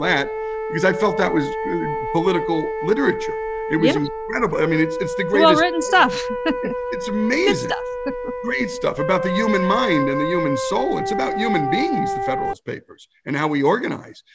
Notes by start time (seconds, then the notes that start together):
0.00 A4
4.52 B4
8.97 C5
10.75 G4